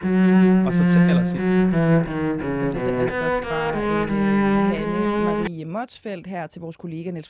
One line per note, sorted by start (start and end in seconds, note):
0.02 0.68 F#3
0.68 1.36 F3
1.37 1.71 F#3
1.72 2.06 E3
2.06 2.40 D#3
2.41 2.74 C#3
2.74 3.08 B2
3.09 3.42 B3
3.42 3.73 A#3
3.73 4.07 G#3
4.08 4.76 G3
4.77 5.45 G#3